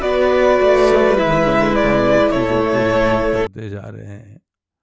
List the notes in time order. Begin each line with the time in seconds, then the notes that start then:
0.00 B3 F#4 B4 D5
0.60 A3
1.16 G#3 E4 E5
1.75 D5
2.31 A3 A4 C#5